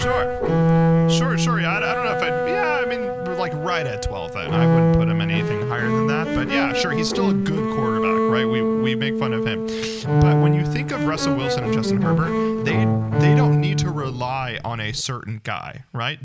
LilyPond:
\new Staff \with { instrumentName = "double bass" } { \time 4/4 \tempo 4 = 137 b4 e2. | b1~ | b2~ b16 e4.~ e16~ | e16 gis4 a4 d'8 cis'8 b8 a16~ |
a16 g4 a2~ a8.~ | a2. d4~ | d4 d'8 cis'8 b8 a8 g8 e8 | a4 a,4 d2 | }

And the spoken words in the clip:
Sure. Sure, sure. Yeah, I, I don't know if I'd. Yeah, I mean, like right at twelve. Then I wouldn't put him anything higher than that. But yeah, sure. He's still a good quarterback, right? We we make fun of him, but when you think of Russell Wilson and Justin Herbert, they they don't need to rely on a certain guy, right?